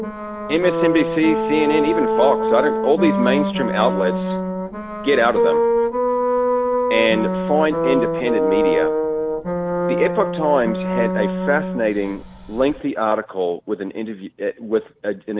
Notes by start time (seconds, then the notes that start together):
0.00 G#3
0.59 E3
1.21 A3
2.95 G3
3.52 F#3
4.71 G#3
5.33 A#3
5.90 B3
7.09 F#3
7.69 E3
8.22 D#3
9.44 F3
10.64 F#3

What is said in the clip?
MSNBC, CNN, even Fox. I don't. All these mainstream outlets, get out of them, and find independent media. The Epoch Times had a fascinating, lengthy article with an interview uh, with a, an